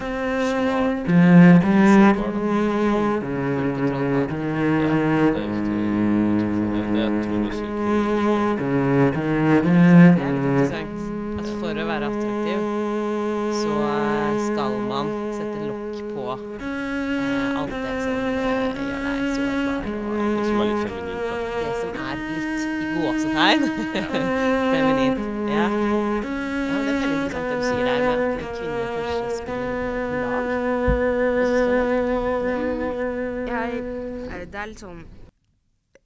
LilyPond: \new Staff \with { instrumentName = "cello" } { \time 4/4 \tempo 4 = 56 c'4 f8 g8 gis4 cis4 | dis4 gis,2 gis4 | cis8 dis8 f8 cis8 gis2~ | gis2.~ gis8 cis'8~ |
cis'8 c'4 cis'4 gis4 ais8~ | ais8 dis'2 c'4 gis8~ | gis8 cis'4 b4 ais4 b8~ | b1 | }